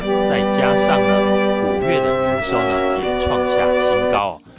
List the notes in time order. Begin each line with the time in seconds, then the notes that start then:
0.00 G3 B3 G4 D5
1.79 C3 C4 E5
2.39 A#3 C#4 F#4
3.01 B3 D5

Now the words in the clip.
再加上呢，五月的营收呢，也创下新高哦。